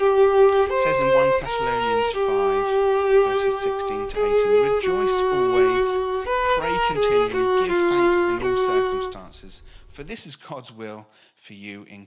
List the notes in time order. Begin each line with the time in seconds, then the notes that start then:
0.00 G4
0.69 C5
1.45 A#4
2.13 G4
4.14 G#4
4.83 F#4
6.25 B4
6.61 A#4
6.95 G#4
7.33 F#4
7.68 F4
8.42 F#4